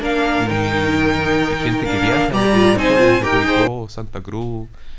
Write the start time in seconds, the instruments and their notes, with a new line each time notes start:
0.00 cello A#3, viola D4, violin A#4 F5
0.48 cello D#3, viola D#4, violin G5
1.84 cello A#3, viola D4, violin F5
2.31 cello G3, viola G4, violin D5 A#5
2.53 viola F4
2.76 cello C4, viola D#4, violin C5 G#5
2.98 viola F4
3.22 cello D#4, viola G4, violin A#4 G5
3.45 viola G#4, violin C5